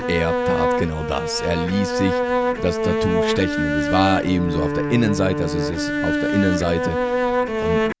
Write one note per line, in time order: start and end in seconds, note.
0.00 0.82 B3
0.82 1.68 A#3
1.69 2.55 B3
2.56 3.38 A3
3.38 4.24 D4
4.24 5.74 D3
5.74 6.60 D4
6.62 7.47 B3
7.47 7.90 A3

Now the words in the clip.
Er tat genau das. Er ließ sich das Tattoo stechen. Und es war eben so auf der Innenseite, also es ist auf der Innenseite von,